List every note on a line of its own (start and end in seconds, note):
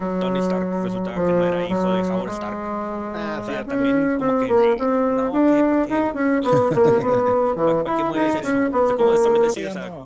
0.00 1.12 F#3
1.15 1.68 F3
1.68 2.25 F#3
2.26 3.66 G#3
3.66 4.19 C#4
4.19 4.47 C4
4.48 4.76 A#3
4.78 5.32 C4
5.32 5.88 D4
5.89 6.14 D#4
6.14 6.42 C#4
6.43 6.71 B3
6.74 7.01 A#3
7.01 7.55 B3
7.55 7.83 E3
7.86 8.14 E4
8.14 8.42 D#4
8.42 8.70 C#4
8.72 8.97 B3
8.97 9.53 A#3